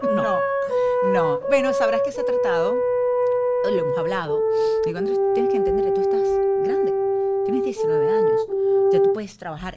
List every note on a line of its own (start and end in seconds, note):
0.00 0.69 C#5
0.69 1.40 B4
1.41 2.12 C#5
2.14 4.25 B4
4.25 4.95 A4
4.95 7.76 G4
7.76 8.46 A4
8.48 9.16 G4